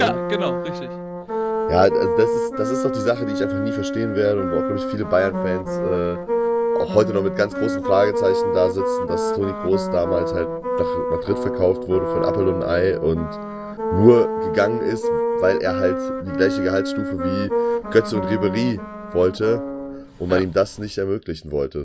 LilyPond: \new Staff \with { instrumentName = "bassoon" } { \time 4/4 \tempo 4 = 96 f2 a4 ais4 | c'4 cis'2 c'4 | gis8 fis8 f4 ais4 fis4 | cis'8 b8 ais4 b8 a8 gis8 fis8 |
e4 b4 b,4 e4~ | e4 gis4 a2 | ais4 c'4 cis'4. c'8 | ais8 gis8 fis4 gis4 cis4 | }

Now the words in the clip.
Ja, genau, richtig. Ja, also das ist, das ist doch die Sache, die ich einfach nie verstehen werde und wo auch, glaube ich, viele Bayern-Fans äh, auch heute noch mit ganz großen Fragezeichen da sitzen, dass Toni Groß damals halt nach Madrid verkauft wurde für ein Appel und ein Ei und nur gegangen ist, weil er halt die gleiche Gehaltsstufe wie Götze und Ribery wollte und man Ja. ihm das nicht ermöglichen wollte.